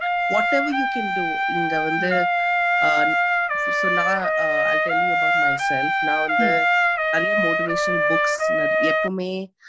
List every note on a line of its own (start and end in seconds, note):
0.00 0.70 F5
0.71 2.10 G5
2.10 3.49 F5
3.49 4.18 D5
4.23 4.88 D#5
4.88 5.58 F5
5.58 6.28 G5
6.28 6.97 F5
6.97 7.67 D#5
7.67 8.37 D5
8.38 9.08 D#5